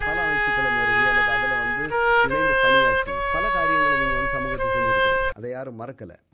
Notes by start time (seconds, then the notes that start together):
0.00 G#4
1.90 A#4
2.29 C5
3.06 C#5
4.57 C5